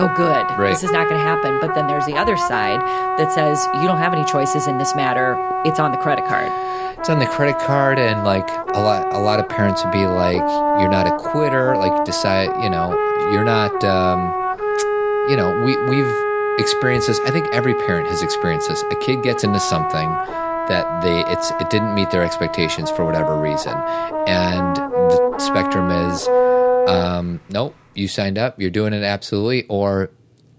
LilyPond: \new Staff \with { instrumentName = "trombone" } { \time 4/4 \tempo 4 = 71 fis'4 gis'4 fis'8 f'8 fis'4~ | fis'1~ | fis'16 e'2 fis'4 e'8.~ | e'16 d'4 e'8 d'8 e'8 fis'8 gis'8.~ |
gis'16 fis'4 gis'2~ gis'8.~ | gis'2. fis'4 | e'2. dis'4 | e'8 dis'8 cis'8 b8 cis'4 b4 | }